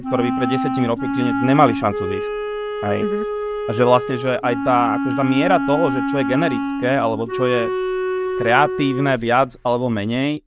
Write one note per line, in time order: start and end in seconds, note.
0.00 0.94 C4
0.94 1.86 C#4
1.86 4.42 G#4
4.42 7.23 C#4
7.26 9.14 F#4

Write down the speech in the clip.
ktoré by pred desiatimi rokmi klinec nemali šancu získať. Hej. Mm-hmm. A že vlastne, že aj tá, akože tá miera toho, že čo je generické, alebo čo je kreatívne viac alebo menej,